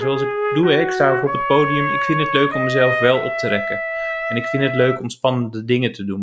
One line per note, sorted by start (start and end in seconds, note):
0.00 0.62 G#4
0.63 1.26 F#4
1.26 2.50 C#5
2.50 3.13 D#5
3.13 5.00 E5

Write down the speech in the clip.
Zoals ik doe, hè. ik sta ook op het podium. Ik vind het leuk om mezelf wel op te rekken. En ik vind het leuk om spannende dingen te doen.